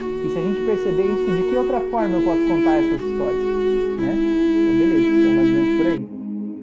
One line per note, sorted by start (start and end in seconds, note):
0.00 1.98 F#4
1.98 2.98 E4
2.99 3.98 F#4
3.98 5.98 E4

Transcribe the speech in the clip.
E se a gente perceber isso, de que outra forma eu posso contar essas histórias? Né? Então, beleza. Então, mais ou menos por aí.